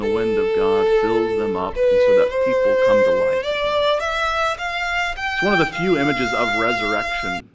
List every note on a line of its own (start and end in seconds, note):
0.01 1.73 A4
1.75 2.30 B4
2.30 3.43 C5
3.43 3.99 D5
3.99 4.57 E5
4.57 5.15 F5
5.16 5.71 G5
5.71 7.40 F5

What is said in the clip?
the wind of God fills them up and so that people come to life again. It's one of the few images of resurrection